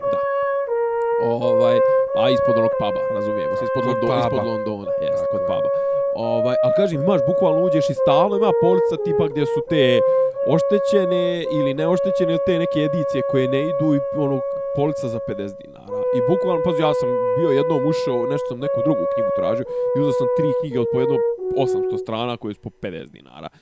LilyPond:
\new Staff \with { instrumentName = "horn" } { \time 4/4 \tempo 4 = 87 cis''4 ais'4 c''4 cis''4 | c''2. cis''4~ | cis''4 dis''4 cis''4. c''8 | ais'4 gis'8 ais'8 c''4 cis''4~ |
cis''8 c''8 cis''2.~ | cis''2. b'4~ | b'2. cis''4~ | cis''8 b'4. ais'4 fis'4 | }